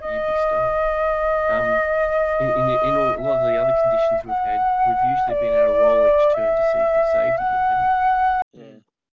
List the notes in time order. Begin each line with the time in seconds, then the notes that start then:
0.00 D#5
3.17 E5
4.25 F#5
5.29 D5
6.33 E5
7.37 F#5